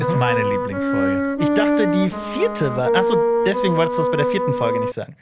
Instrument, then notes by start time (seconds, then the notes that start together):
bassoon
0.00 B3
0.70 C#4
1.37 D4
2.11 G#3
2.83 A#3
3.51 B3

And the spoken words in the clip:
ist meine Lieblingsfolge. Ich dachte, die vierte war. Achso, deswegen wolltest du das bei der vierten Folge nicht sagen.